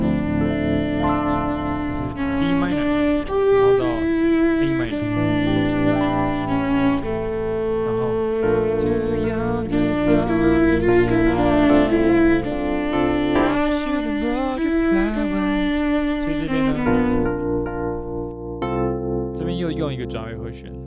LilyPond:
\new Staff \with { instrumentName = "viola" } { \time 4/4 \tempo 4 = 111 d'1 | cis'4 d'4 g'4 e'4~ | e'4 d'2. | cis'4 a2.~ |
a2 d'4 e'4 | f'8 e'8 d'4 e'4 d'4~ | d'2. e'4 | d'2~ d'8 c'8 b4 | }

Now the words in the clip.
这是 D minor，然后到 A minor，然后。Too young, too dumb to realize I should have bought you flowers。所以这边呢，这边又用一个转位和弦，